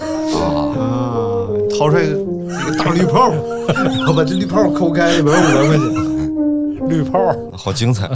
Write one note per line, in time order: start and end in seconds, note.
0.00 0.35 D#4
0.38 0.73 D4
0.73 1.11 C4
1.12 1.46 A#3
1.46 1.84 G#3
1.89 2.25 G3
2.25 2.61 F3
2.61 2.99 D#3
3.02 3.76 A#3
3.76 4.51 C4
4.52 5.26 D4
5.26 6.36 D#4
6.36 6.73 D4
6.80 7.14 C4
7.14 7.50 A#3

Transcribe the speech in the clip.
啊，啊，你掏出来一个大绿泡，然后把这绿泡抠开，里边有五万块钱。绿泡好精彩啊！